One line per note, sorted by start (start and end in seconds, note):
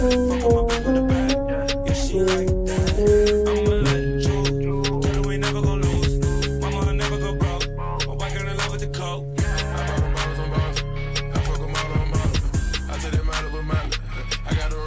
0.00 0.42 B3
0.43 0.85 A#3
0.86 1.27 C4
1.27 2.12 C#4
2.12 2.95 F#3
2.95 3.80 G#3
3.80 12.25 C#3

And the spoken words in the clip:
Fuck up my bitch on the back, yeah, she like that. I'ma let choose, told her we never gon' lose. Mama, I never go broke, my white girl in love with the coke.